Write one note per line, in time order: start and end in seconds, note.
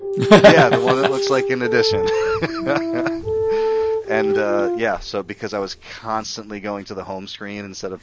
0.00 1.61 G4
1.61 2.42 A4
2.44 3.23 E4
3.23 4.04 A4
4.05 4.45 G4
4.45 4.85 F4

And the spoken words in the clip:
yeah, the one that looks like an addition. and uh, yeah, so because I was constantly going to the home screen instead of